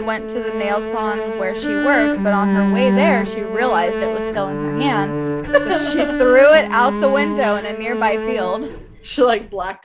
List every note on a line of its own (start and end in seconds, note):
0.00 1.62 A3
1.62 2.16 D4
2.16 3.25 G3
3.25 4.34 A3
4.35 5.44 D3
5.46 6.52 D4
6.52 7.61 G#3
7.61 8.70 A3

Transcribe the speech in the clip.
went to the nail salon where she worked, but on her way there, she realized it was still in her hand. So she threw it out the window in a nearby field. She like blacked